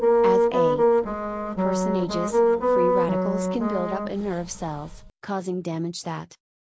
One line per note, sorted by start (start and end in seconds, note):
0.00 0.51 A#3
0.51 0.76 B3
0.76 1.02 A#3
1.04 1.55 G#3
1.55 2.07 F#3
2.07 2.31 G#3
2.31 2.57 A#3
2.59 3.06 B3
3.06 3.58 F#3
3.58 4.10 G#3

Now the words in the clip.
As a person ages, free radicals can build up in nerve cells, causing damage that